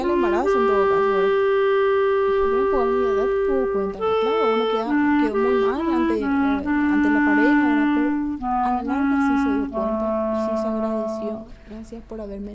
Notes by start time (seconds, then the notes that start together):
0.00 F4
0.42 G4
3.98 A4
4.85 D4
5.30 G4
5.75 E4
6.17 C#4
6.62 D4
8.38 B3
8.82 C#4
9.69 A3